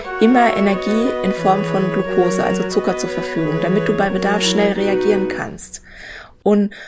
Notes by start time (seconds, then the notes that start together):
0.00 A#3 F#4 C#5 F#5
0.33 E5
0.71 B3 D#5
1.05 B4
1.36 E3 G#4 C#5
2.04 F#3 F#4 A#4
2.70 B3 B4 D#5
3.04 C#5
3.38 E3 G#4
4.07 F#3 F#4 A#4
4.41 E4
4.72 B2 D#4 F#4 B4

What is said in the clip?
immer Energie in Form von Glucose, also Zucker zur Verfügung, damit du bei Bedarf schnell reagieren kannst. Und